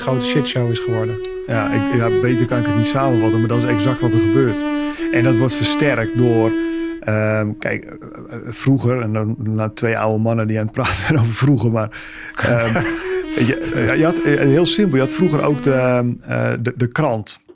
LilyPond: \new Staff \with { instrumentName = "viola" } { \time 4/4 \tempo 4 = 120 b4 fis'2 cis'4 | fis'8 e'8 d'4 e'4 d'4 | e'4 d'4 e'4 d'4 | e'2 dis'2~ |
dis'1~ | dis'1~ | dis'4. e'8 fis'8 dis'8 e'4~ | e'2 dis'4 b4 | }